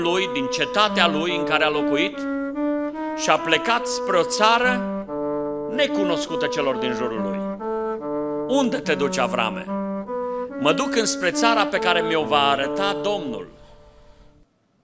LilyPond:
\new Staff \with { instrumentName = "bassoon" } { \time 4/4 \tempo 4 = 143 b2 g4 d4 | d'4 cis'4 d'4 dis'4 | e'4 b2 g4 | d2 d'4 b4 |
a4 g4 a4 d4~ | d4 fis2 g4 | b4 cis'2 d'4 | a4 a,4 d2 | }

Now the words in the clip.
lui, din cetatea lui în care a locuit și a plecat spre o țară necunoscută celor din jurul lui. Unde te duci, Avrame? Mă duc înspre țara pe care mi-o va arăta Domnul.